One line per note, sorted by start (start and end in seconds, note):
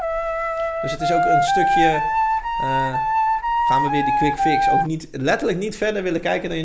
0.00 0.97 E5
0.99 1.46 F5
1.46 1.92 G5
1.92 2.40 A5
2.42 2.91 A#5
2.91 3.40 A5
3.42 3.87 A#5
3.87 4.35 G#5
4.37 4.85 G5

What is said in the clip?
Dus het is ook een stukje, eh, gaan we weer die quick fix, ook niet, letterlijk niet verder willen kijken dan je